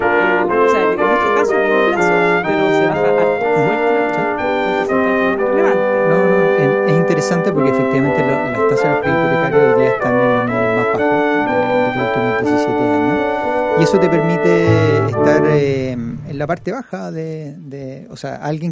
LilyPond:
<<
  \new Staff \with { instrumentName = "trumpet" } { \time 4/4 \tempo 4 = 123 ais'4 c''4 d''4 dis''4 | f''4 g''4 f''2~ | f''4 g''4 dis''4 d''4~ | d''2.~ d''8 e''8~ |
e''2 f''8 g''4 fis''8 | e''8 d''4 e''4 fis''4 g''8~ | g''4. fis''2~ fis''8~ | fis''8 e''2~ e''8 d''4 | }
  \new Staff \with { instrumentName = "horn" } { \time 4/4 f'4. dis'8 d'8 ais'4. | gis'4 g'4 c''4 ais'4~ | ais'8 gis'8 g'2.~ | g'1~ |
g'4. c''4 b'4 c''8~ | c''8 b'4 a'2 b'8~ | b'8 a'2. b'8~ | b'4 a'4. g'8 fis'4 | }
  \new Staff \with { instrumentName = "trombone" } { \time 4/4 d'4 c'4 f'4 ais8 c'8 | d'4 dis'2 d'4~ | d'2 c'4 b4~ | b2.~ b8 c'8~ |
c'8 d'4 c'8 d'8 e'4 a'8~ | a'8 fis'4 e'4 d'4.~ | d'8 e'4 d'2~ d'8~ | d'2 cis'4 a4 | }
  \new Staff \with { instrumentName = "tuba" } { \time 4/4 ais4 a4 ais8 gis8 g4 | f4 dis4 gis4 ais4~ | ais4 b4 c'4 g4~ | g2.~ g8 c'8~ |
c'8 b4 a4 e4 a8~ | a8 b4 cis'4 d'4 b8~ | b8 cis'4 d'4. cis'8 b8 | a8 g8 a4 a,4 d4 | }
>>